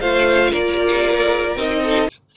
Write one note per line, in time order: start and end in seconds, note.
0.00 0.51 A3
0.00 1.57 F4
0.00 0.50 C5
0.00 0.52 F5
0.50 1.55 A#3
0.50 1.80 A#4
0.50 1.57 D5
1.55 2.08 C4
1.55 2.09 D#4
1.55 2.09 D#5
1.83 2.09 A4